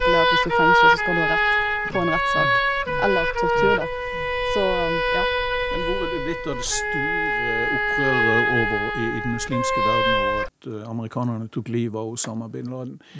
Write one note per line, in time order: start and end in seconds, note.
0.00 0.45 B4
0.48 0.96 A#4
0.96 1.91 G#4
1.93 2.86 C#5
2.86 3.33 B4
3.34 3.79 A#4
3.79 6.65 B4
6.70 9.50 G#4
9.50 10.45 C5